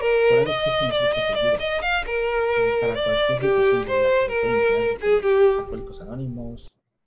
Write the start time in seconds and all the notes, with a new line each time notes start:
0.00 A#4
0.45 D#5
0.91 D5
1.13 D#5
1.34 D5
1.59 D#5
1.81 F5
2.06 A#4
2.94 D5
3.41 G4
3.87 C5
4.28 A#4
5.01 G#4
5.22 G4